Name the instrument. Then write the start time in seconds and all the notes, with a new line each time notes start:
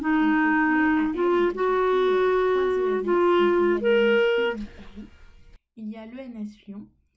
clarinet
0.00 D#4
1.14 F4
1.54 F#4
3.03 F4
3.80 A#4